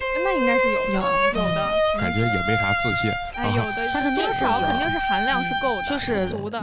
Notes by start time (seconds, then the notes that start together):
0.00 C5
1.00 C#5
1.35 D#5
1.98 F5
3.33 G5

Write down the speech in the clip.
那应该是有的，有有的，感觉也没啥自信。哎，啊有的，它肯定多少肯定是含量是够的，就是足的。